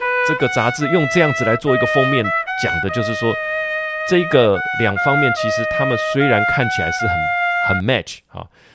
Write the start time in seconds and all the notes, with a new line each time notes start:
0.00 B4
0.39 F#5
0.80 E5
1.66 D#5
2.23 E5
2.46 F#5
2.87 D#5
4.53 F#5
4.95 F5
5.36 D#5
6.18 F5
6.59 F#5
6.99 F5